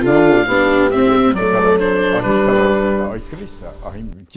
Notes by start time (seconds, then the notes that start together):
0.00 D4 F4 A4 F5
0.46 B3 D4 G4
0.90 C4 E5
1.33 F#3 A3 A4 D5
1.79 D4 C5
2.22 G3 G4 B4